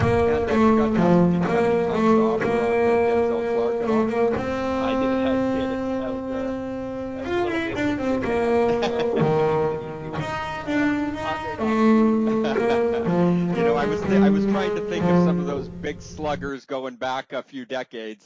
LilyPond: \new Staff \with { instrumentName = "double bass" } { \time 4/4 \tempo 4 = 124 ais4 a4 f4 ais4 | a4 ais2. | a8 ais8 c'2.~ | c'2. f'8 e'8 |
d'8 c'8 ais2 dis4~ | dis4 dis'4 d'4 dis'4 | a2 ais4 f4 | ais8 gis8 g4 gis4 f4 | }